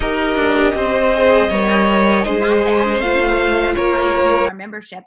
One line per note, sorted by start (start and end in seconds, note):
0.00 0.35 D#4
0.00 1.13 G4
0.00 0.73 A#4
0.00 3.00 D#5
0.35 0.73 D4
0.74 1.49 C4
0.74 1.49 C5
1.13 1.51 G#4
1.49 2.25 G3
1.49 2.26 A#4
1.49 2.24 C#5
2.24 2.99 G#3
2.24 3.01 G#4
2.24 3.74 C5
2.99 3.74 A3
2.99 4.49 F4
2.99 3.75 F5
3.75 4.49 A#3
3.75 4.49 A#4
3.75 4.49 C#5